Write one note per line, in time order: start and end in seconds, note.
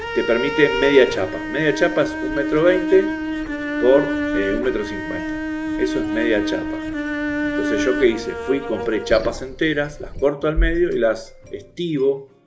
0.00 1.15 A#4
1.15 3.46 D#4
3.47 4.62 D4
4.66 6.92 D#4
6.92 8.08 D4
8.08 9.24 A#3